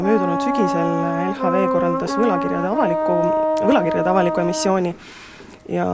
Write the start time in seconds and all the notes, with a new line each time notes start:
0.00 C#4
1.36 C4
2.06 C#4
2.71 D#4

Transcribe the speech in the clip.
möödunud sügisel LHV korraldas võlakirjade avaliku, võlakirjade avaliku emissiooni ja,